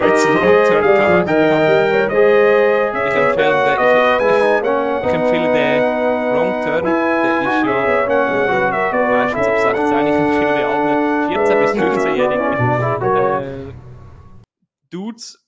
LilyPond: <<
  \new Staff \with { instrumentName = "trumpet" } { \time 4/4 \tempo 4 = 143 dis''2 f''4 g''4~ | g''4 dis''2 e''4 | fis''4 dis''4 gis''4 fis''4~ | fis''1~ |
fis''16 gis''2 e''4 fis''8.~ | fis''8. e''8 d''4 e''4 fis''8.~ | fis''2. e''4 | fis''8 e''8 d''2 cis''4 | }
  \new Staff \with { instrumentName = "horn" } { \time 4/4 ais'4 c''4 d''4 dis''4~ | dis''8 cis''8 c''2 cis''4~ | cis''4 b'2 cis''4 | b'1~ |
b'2~ b'16 cis''4.~ cis''16~ | cis''16 b'8 ais'8 b'4 a'4.~ a'16~ | a'2. b'4 | fis'4. e'8 fis'8 gis'8 ais'4 | }
  \new Staff \with { instrumentName = "trombone" } { \time 4/4 g'4 gis'2 ais'4~ | ais'4 gis'2. | fis'2 e'8 dis'8 cis'4 | dis'1~ |
dis'16 e'4. fis'8 gis'4 cis'8.~ | cis'16 fis'2 e'4 d'8.~ | d'1 | cis'4 b8 cis'8 d'8 e'8 fis'4 | }
  \new Staff \with { instrumentName = "tuba" } { \time 4/4 dis'4 gis4 g8 f8 dis4 | g4 gis2 cis'8 b8 | ais4 b4 gis4 ais4 | b1~ |
b16 e'4. dis'8 cis'8 b8 ais8 gis16~ | gis16 fis4 b4 cis'4 d'8.~ | d'2. gis4 | ais4 b4 b,4 fis4 | }
>>